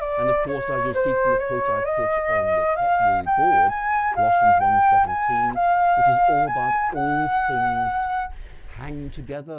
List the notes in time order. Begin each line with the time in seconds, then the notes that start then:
0.00 D5
0.47 C#5
0.94 C5
1.39 C#5
1.85 D#5
2.76 F5
3.25 G5
3.68 G#5
4.15 F5
4.59 G5
5.06 G#5
5.54 F5
6.46 G#5
6.94 F#5